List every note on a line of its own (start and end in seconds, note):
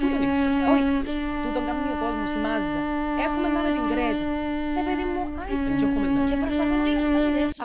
0.00 1.03 C#4
1.06 5.45 D4
5.49 6.49 C#4
6.49 7.52 D4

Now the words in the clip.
τούτον ήξερα. Όχι, τούτον κάνει ο κόσμος, η μάζα. Έχουμε να με την Κρέτα. Ρε παιδί μου, άι Δεν στην. έχουμε να Και μην προσπαθούν όλοι να την παγιδεύσουν.